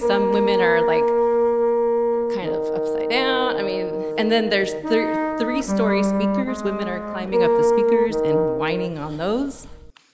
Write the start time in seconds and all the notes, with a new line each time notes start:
0.00 A#3
2.41 D#3
4.82 D#4
5.67 G3
6.45 G#3
7.30 A#3
8.08 D#3